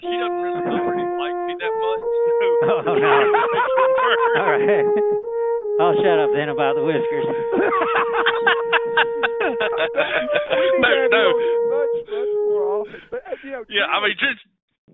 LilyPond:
\new Staff \with { instrumentName = "horn" } { \time 4/4 \tempo 4 = 149 f'1 | a'4 ais'2 gis'4~ | gis'8 ais'8 c''4 ais'4 gis'4~ | gis'4 ais'4 gis'2 |
ais'1~ | ais'1~ | ais'4 dis''8 d''8 c''4 ais'4~ | ais'2 gis'2 | }